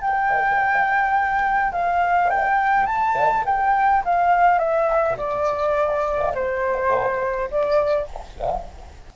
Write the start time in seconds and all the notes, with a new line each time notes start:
0.00 G5
1.72 F5
2.29 G5
2.86 A5
3.45 G5
4.04 F5
4.58 E5
5.17 D5
6.34 C5
7.50 D5